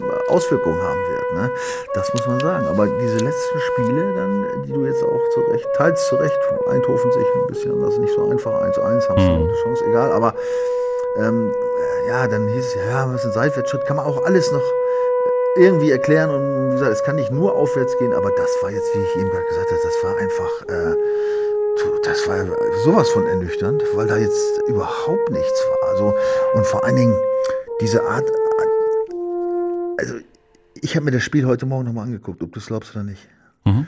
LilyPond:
\new Staff \with { instrumentName = "horn" } { \time 4/4 \tempo 4 = 64 b'2 cis''4 b'4~ | b'4 ais'4 cis''4 b'4 | gis'4 cis''4 ais'4 b'4~ | b'2 cis''4 b'4~ |
b'4 cis''4. b'4. | ais'2 gis'2 | ais'4 gis'4. ais'8 c''4~ | c''4. ais'8 a'4 f'4 | }